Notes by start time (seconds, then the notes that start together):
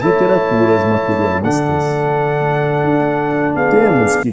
0.00 A3 E4 C#5 A5
1.42 D3 D4 A4 F#5
2.84 D4
3.55 B3 G#4 F5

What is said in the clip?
literaturas materialistas. Temos que